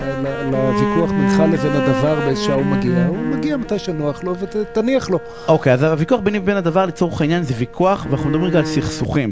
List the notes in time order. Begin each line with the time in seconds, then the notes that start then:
0.00 C4
0.27 A#3
0.52 G#3
1.03 G3
1.55 C4
2.07 A#3
2.32 G#3
2.60 G3
2.87 F3
3.12 D#3
3.63 A#3
8.01 D#3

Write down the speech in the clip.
לוויכוח בינך לבין הדבר באיזה שעה הוא מגיע. הוא מגיע מתי שנוח לו ותניח לו. אוקיי, אז הוויכוח ביני ובין הדבר לצורך העניין זה ויכוח, ואנחנו מדברים רגע על סכסוכים,